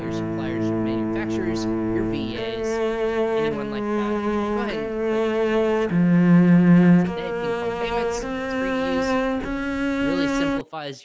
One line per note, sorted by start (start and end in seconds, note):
0.00 2.35 A2
2.36 3.51 A3
3.51 4.69 G#3
4.71 5.89 A3
5.90 7.06 F3
7.06 8.21 A#3
8.21 9.39 C4
9.44 10.61 C#4